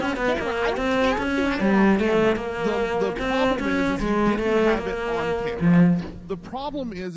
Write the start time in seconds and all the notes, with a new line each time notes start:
0.00 C#4
0.16 B3
0.38 A#3
0.76 C4
1.17 C#4
1.60 G3
1.99 A3
2.36 A#3
3.19 C4
3.59 C#4
3.99 G#3
4.38 A3
4.77 A#3
5.61 F3